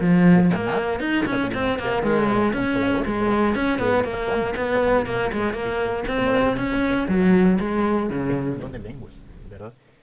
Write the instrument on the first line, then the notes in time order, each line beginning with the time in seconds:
cello
0.00 F3
0.54 A#3
1.00 D#4
1.26 C#4
1.54 C4
1.78 A#3
2.03 G#3
2.53 C#4
3.05 G#3
3.55 C#4
3.78 B3
4.04 A#3
4.55 B3
5.06 A#3
5.32 G#3
5.53 A#3
6.07 C4
6.57 C#4
7.08 F#3
7.60 G#3
8.09 C#3